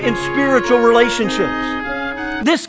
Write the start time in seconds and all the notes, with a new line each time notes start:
0.00 C#3 F4 G#4 C#5
0.62 A#3 A#4
1.22 C4 D#4 G#4 D#5
1.83 C#4 F5
2.13 D#4 F#5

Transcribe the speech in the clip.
in spiritual relationships. This